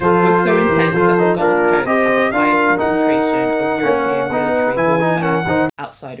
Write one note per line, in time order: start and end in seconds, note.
0.00 0.67 F3
0.00 0.48 F4
0.00 0.46 A4
0.00 1.39 C5
0.46 0.94 G4
0.46 0.92 A#4
0.68 0.91 E3
0.92 1.39 F3
0.92 1.18 F4
0.92 1.38 A4
1.18 1.37 D#4
1.37 1.84 A#3
1.37 1.84 D4
1.37 1.85 F4
1.37 1.85 A#4
1.84 2.31 C4
1.84 2.33 G4
1.84 2.33 C5
1.84 2.31 D#5
2.31 2.78 D4
2.31 2.77 F4
2.31 3.83 A#4
2.31 2.78 F5
2.77 3.82 D#4
2.77 3.83 D#4
2.77 4.76 F#5
3.83 4.29 A#3
3.83 4.30 C#4
3.83 4.30 C#5
4.29 4.76 B3
4.29 4.76 D#4
4.29 5.20 B4
4.76 5.46 E3
4.76 4.99 E4
4.76 5.22 G#5
4.99 5.21 D#4
5.20 5.44 C#4
5.20 5.44 A#4
5.20 5.68 F#5
5.46 5.69 D#3
5.46 5.69 D#4
5.46 5.69 C5